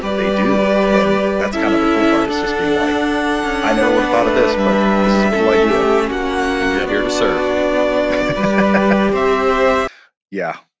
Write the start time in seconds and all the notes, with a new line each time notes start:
0.00 G3 G4 B4 D5
1.51 C#4 E4 A4 E5
2.28 D4 F#5
3.43 C#4
3.78 B3 B4
4.19 A3
4.56 G3 E5
5.31 A3 C#4 A4
5.68 G4
6.08 A#3 F#4 F#5
6.81 B3 D5
6.87 D4
8.35 G3 G4 B4
9.11 C4 C5 E5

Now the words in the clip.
they do and that's kind of the cool part is just being like i never would have thought of this but this is a cool idea and you're Yep. here to serve. Just- yeah